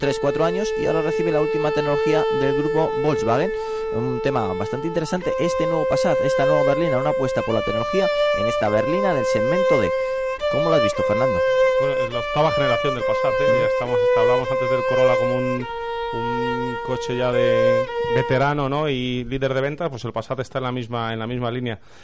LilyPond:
\new Staff \with { instrumentName = "violin" } { \time 4/4 \tempo 4 = 104 a'1~ | a'1~ | a'4 c''2.~ | c''4 d''2 c''4~ |
c''2 d''4 c''4~ | c''4 d''4. c''4. | b'4 c''2 ais'4~ | ais'2 c''4 ais'4 | }